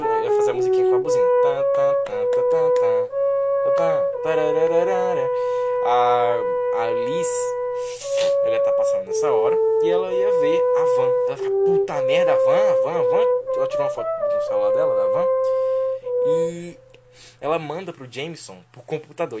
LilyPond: \new Staff \with { instrumentName = "horn" } { \time 4/4 \tempo 4 = 116 a'8 gis'8 fis'4 b'4 cis''4 | b'2 cis''2 | b'1~ | b'2.~ b'8 cis''8~ |
cis''4. a'2 b'8~ | b'2 g'4 c''4~ | c''4 b'4 c''8 d''8 e''8 d''8 | c''2. b'4 | }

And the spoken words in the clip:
ia fazer a musiquinha com a buzina. Tan tan tan tan tan tan. A, a Liz, ela tá passando nessa hora e ela ia ver a van. Ela fica, puta merda, a van, a van, a van. Ela tirou uma foto no celular dela, da van. E ela manda pro Jameson, pro computador.